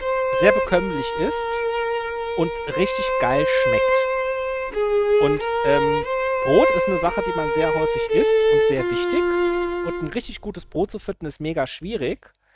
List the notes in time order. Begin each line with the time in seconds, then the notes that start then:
0.00 C5
0.68 A#4
2.69 C5
4.73 G#4
5.39 A#4
6.04 C5
7.07 A#4
8.08 A4
8.77 F4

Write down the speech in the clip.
sehr bekömmlich ist und richtig geil schmeckt. Und ähm, Brot ist eine Sache, die man sehr häufig isst und sehr wichtig. Und ein richtig gutes Brot zu finden ist mega schwierig.